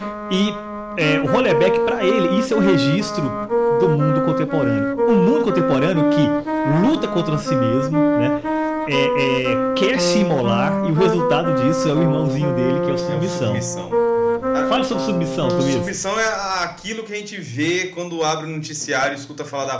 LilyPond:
\new Staff \with { instrumentName = "bassoon" } { \time 4/4 \tempo 4 = 121 gis2 cis'8 c'8 ais4 | c'4 cis'4 gis4 ais4 | c'4 cis'4 ais4 c'4 | d'4 dis'4 gis4 c'4 |
d'4 dis'4 b4 c'4 | f4 g4 a8 b8 c'4 | c4 f2. | ais4 c'4 c4 f4 | }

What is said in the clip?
E é, o Hollebeck, para ele, isso é o registro do mundo contemporâneo. Um mundo contemporâneo que luta contra si mesmo, né? É, é, quer se imolar, e o resultado disso é o irmãozinho dele, que é o É o submissão. submissão. A- Fale sobre submissão, Tobias. Submissão é aquilo que a gente vê quando abre o noticiário e escuta falar da